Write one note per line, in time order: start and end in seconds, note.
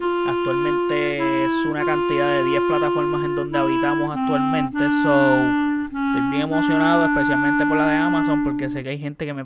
0.00 1.16 F4
1.16 1.75 E4
1.76 3.50 F4
3.50 4.09 E4
4.12 4.71 C4
4.71 5.89 D4
5.90 6.47 C#4
6.47 8.82 D4